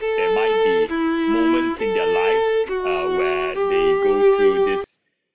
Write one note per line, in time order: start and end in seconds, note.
0.00 0.88 A4
0.89 1.77 E4
1.78 2.66 A4
2.68 3.54 F#4
3.54 4.84 G4